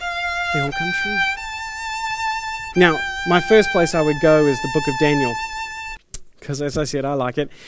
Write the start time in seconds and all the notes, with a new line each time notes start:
0.00 F5
0.71 G5
1.36 A5
2.75 G5
3.91 A5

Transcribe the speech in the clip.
They all come true. Now, my first place I would go is the book of Daniel, because as I said, I like it.